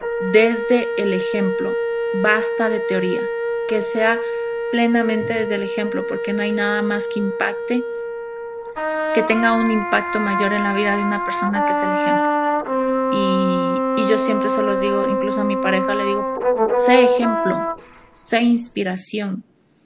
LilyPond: \new Staff \with { instrumentName = "trombone" } { \time 4/4 \tempo 4 = 108 ais'1~ | ais'1~ | ais'1~ | ais'2.~ ais'8. dis'16~ |
dis'8. f'2.~ f'16~ | f'8. d'2 c'4~ c'16~ | c'1~ | c'4. b16 a16 b4 e'4 | }